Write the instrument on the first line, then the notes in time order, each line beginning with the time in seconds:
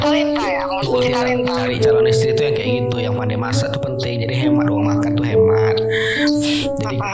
tuba
0.00 D4
0.43 C#4
0.89 B3
1.79 A3
2.64 B3
3.52 C#4
4.40 D4
5.30 A3
6.16 D4
6.61 C#4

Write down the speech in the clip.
talenta ya, multi Multi talenta. cari calon istri itu yang kayak gitu, yang pandai masak tuh penting. Jadi hemat uang makan tuh hemat. Jadi